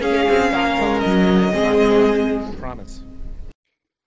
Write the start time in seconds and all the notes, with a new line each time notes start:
0.00 C#4 G#4 F5
0.28 C4
0.52 A#3 A#4
0.79 G#3
0.99 F#3 D#5
1.51 G#3 C4 G#4